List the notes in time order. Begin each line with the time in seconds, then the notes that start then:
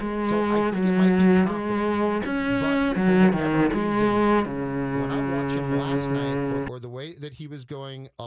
0.00 G#3
0.73 F#3
1.47 G#3
2.25 C#4
2.96 F#3
3.32 D#3
3.73 G#3
4.45 C#3